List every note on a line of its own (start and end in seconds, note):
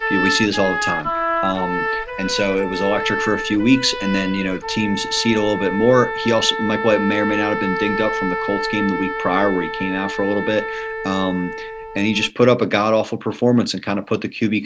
0.00 0.47 A4
0.52 1.03 G#4
1.03 1.55 E4
1.55 2.07 A4
2.07 2.58 B4
2.58 3.58 A4
3.58 4.61 B4
4.62 12.30 A4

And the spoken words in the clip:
We see this all the time. Um, and so it was electric for a few weeks, and then you know teams see it a little bit more. He also Mike White may or may not have been dinged up from the Colts game the week prior, where he came out for a little bit. Um, and he just put up a god awful performance and kind of put the QB